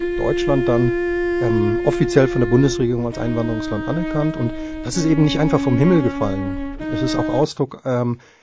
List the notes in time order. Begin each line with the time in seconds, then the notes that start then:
0.00 F4
3.11 D#4
4.92 C#4
6.79 D#4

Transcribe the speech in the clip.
Deutschland dann ähm, offiziell von der Bundesregierung als Einwanderungsland anerkannt. Und das ist eben nicht einfach vom Himmel gefallen. Es ist auch Ausdruck ähm,